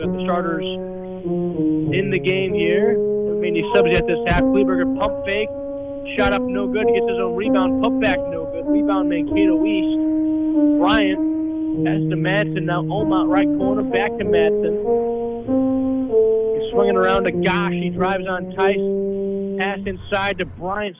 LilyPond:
\new Staff \with { instrumentName = "tuba" } { \time 4/4 \tempo 4 = 97 fis2 f8 dis8 cis4 | gis2 ais4 c'4 | cis'2 b4 ais4 | c'4 cis'4 d'4 dis'4~ |
dis'4 d'4 dis'4 dis4~ | dis4 dis'8 d'8 c'8 ais8 gis4 | ais4 c'4 a4 ais4 | f4 fis4 g2 | }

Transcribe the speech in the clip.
got the starters in the game here. Haven't made any subs yet this half. Kleberger pump fake. Shot up no good. Gets his own rebound. Put back no good. Rebound Mankato East. Bryant passes to Madsen. Now Omot right corner. Back to Madsen. He's swinging around to Gosh. He drives on Tice. Pass inside to Bryant,